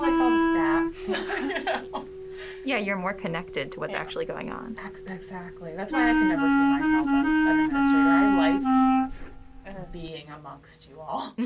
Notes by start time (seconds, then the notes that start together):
0.00 E4
0.90 F#4
5.90 D#4
6.34 C#4
6.79 D#4
7.03 C#4
7.22 D#4
7.70 C#4
8.61 C4